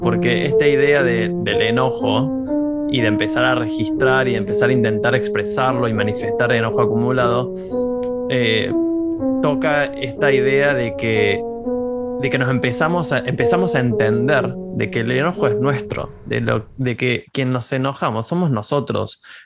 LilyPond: \new Staff \with { instrumentName = "tuba" } { \time 4/4 \tempo 4 = 121 f4 a4 f4 ais4 | c'4 d'4 dis'2 | g4 gis2~ gis8 cis'8 | b8 ais4 gis4 fis4 b8~ |
b4. e'4 c'4 cis'8~ | cis'8 gis4 cis'4 ais4 b8~ | b2. ais4 | gis4 fis2 gis4 | }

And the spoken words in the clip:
Porque esta idea de, del enojo y de empezar a registrar y empezar a intentar expresarlo y manifestar el enojo acumulado, eh, toca esta idea de que, de que nos empezamos a, empezamos a entender de que el enojo es nuestro, de, lo, de que quien nos enojamos somos nosotros,